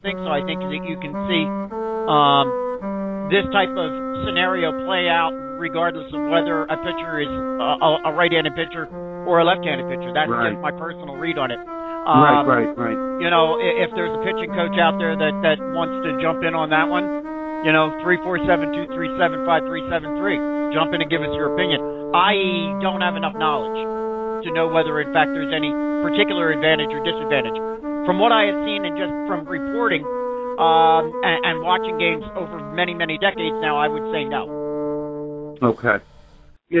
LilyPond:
\new Staff \with { instrumentName = "bassoon" } { \time 4/4 \tempo 4 = 54 fis4 g8 a8 b8 g8 c'4~ | c'4. d'8 e'8 c'8 f'4 | f2 f'8 e'8 d'8 c'8 | ais8 a8 g4 c'4 d'8 dis'8~ |
dis'8 d'8 c'4 d'4 d4 | g4 a4 b8 cis'8 d'4 | a4 d'4. cis'8 b8 ais8 | b8 a8 gis4 a4 d4 | }